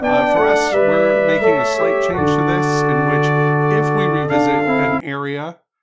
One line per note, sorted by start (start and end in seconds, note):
0.00 0.36 B3
0.00 0.73 D4
0.00 1.43 D5
0.00 0.36 G5
0.36 0.71 A3
0.36 0.72 F#5
0.71 1.39 G3
0.71 1.42 B4
0.71 2.15 E5
1.39 2.11 A3
1.39 1.78 A4
1.39 2.14 C#5
1.78 2.13 G4
2.13 4.30 D3
2.13 4.27 F#4
2.13 4.99 A4
2.13 4.29 D5
4.28 4.64 D4
4.28 4.66 D4
4.28 5.00 F5
4.66 5.00 C4
4.66 5.00 E4